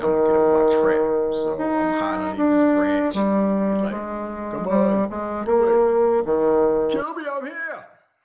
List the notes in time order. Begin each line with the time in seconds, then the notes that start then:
0.00 D#3
1.58 D#4
2.36 D4
3.13 G3
3.90 G#3
4.69 G3
5.09 G#3
5.45 A#3
6.24 D#3